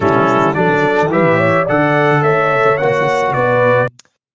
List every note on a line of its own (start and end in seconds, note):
0.00 0.55 G3
0.00 0.54 C#4
0.00 0.56 E4
0.00 0.54 A4
0.54 1.07 F#3
0.54 1.09 D4
0.54 1.12 A4
0.54 1.09 D5
1.07 1.62 E3
1.07 1.66 G4
1.07 1.36 B4
1.07 1.67 E5
1.36 1.64 C#5
1.64 2.21 D3
1.64 2.79 A4
1.64 2.19 D5
1.64 2.22 F#5
2.21 2.77 A3
2.21 3.33 C#5
2.21 2.77 E5
2.77 3.34 A#3
2.77 3.88 F#4
2.77 3.33 F#5
3.33 3.88 B3
3.33 3.88 B4
3.33 3.88 D5